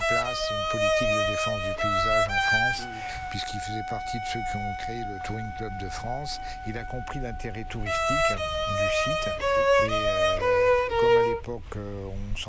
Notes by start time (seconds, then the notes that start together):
0.00 E5
0.24 D#5
1.78 E5
2.28 G5
2.78 F#5
7.85 E5
8.36 D#5
9.40 C#5
9.88 D#5
10.40 B4
10.89 A#4